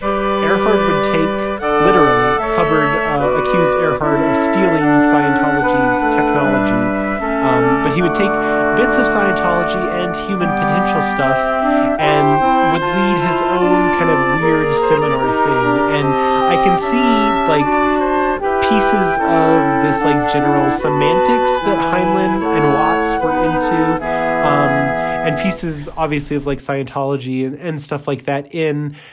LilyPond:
<<
  \new Staff \with { instrumentName = "flute" } { \time 4/4 \tempo 4 = 75 d''2 fis''4 e''4 | d''4 e''4 fis''2 | e''4. d''2~ d''8~ | d''2 e''4 g''4 |
a''2 ais''2 | a''8 g''8 a''2 g''4~ | g''4 fis''4 a''4 gis''4 | fis''2 e''2 | }
  \new Staff \with { instrumentName = "oboe" } { \time 4/4 b'2 d''4 cis''4 | b'4 a'2 b'4~ | b'4 a'4 fis'2~ | fis'4 g'2 c''4~ |
c''4 d''4. c''16 d''16 ais'4 | dis''4 e''4 d''8 c''8 b'4 | a'2 b'2 | cis''4 b'8 a'8 gis'2 | }
  \new Staff \with { instrumentName = "clarinet" } { \time 4/4 g'2 a'2 | fis'4 e'4 d'2~ | d'4 cis'4 a2~ | a4 b4 c'4 g'8 e'8 |
f'2 gis'4 g'4~ | g'2 fis'4 g'4 | e'4 d'8 e'8 fis'4 e'4~ | e'4 dis'4 b2 | }
  \new Staff \with { instrumentName = "bassoon" } { \time 4/4 g2 d4 a4 | b4 cis'4 d'8 cis'8 b8 a8 | g4 a4 d2~ | d4 g4 c'8 d'8 e'8 c'8 |
f'8 e'8 d'8 c'8 ais4 dis'8 d'8 | c'4 cis'4 d'4 e'4 | cis'4 d'4 b4 e4 | a4 b4 e2 | }
>>